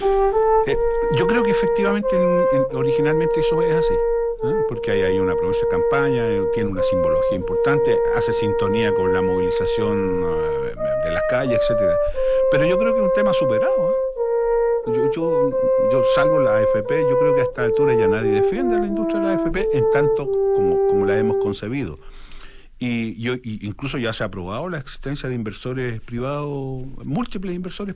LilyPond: \new Staff \with { instrumentName = "horn" } { \time 4/4 \tempo 4 = 89 g'8 a'8 ais'2 c''4 | ais'2~ ais'8 a'8 ais'4~ | ais'2 c''4 ais'4~ | ais'1 |
dis''4 d''4 c''2~ | c''4 ais'4 a'8 b'8 c''4~ | c''4 b'4 a'4 g'8 f'8 | e'4 a'4 g'2 | }